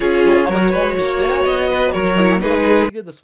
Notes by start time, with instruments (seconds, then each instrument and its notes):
0.00 cello C#4, viola F4, violin G#4 C#5
0.47 cello F#3, viola F#4, violin A#4
0.70 cello G#3, violin B4
0.97 cello A#3, violin C#5
1.44 cello B3, violin D#5
1.69 violin B4
1.92 cello F#3, violin A#4 C#5
2.17 viola E4
2.40 cello G#3, viola D#4, violin G#4 B4